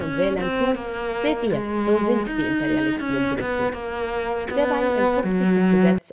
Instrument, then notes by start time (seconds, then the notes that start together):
cello
0.00 C#4
0.40 C4
0.75 A#3
1.51 G#3
2.26 D#4
3.00 C#4
3.41 B3
3.72 A#3
4.50 B3
5.23 F#3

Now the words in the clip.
und Wählern zu, seht ihr, so sind die Imperialisten in Brüssel. Derweil entpuppt sich das Gesetz